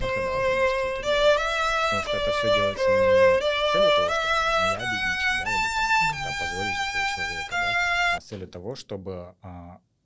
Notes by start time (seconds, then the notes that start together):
0.00 C5
1.03 D5
1.37 E5
2.06 D5
2.77 C5
3.40 D5
4.08 E5
4.79 F#5
5.45 A5
6.12 G5
7.51 F5